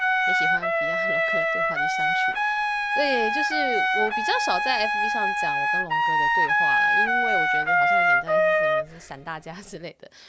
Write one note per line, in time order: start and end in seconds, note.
0.00 0.59 F#5
0.61 1.75 E5
1.75 2.34 F#5
2.34 3.50 G#5
3.50 4.09 F#5
4.10 5.86 G#5
5.89 6.48 A#5
6.48 7.06 G#5
7.06 7.65 F#5
7.66 8.24 F5
8.27 8.86 D#5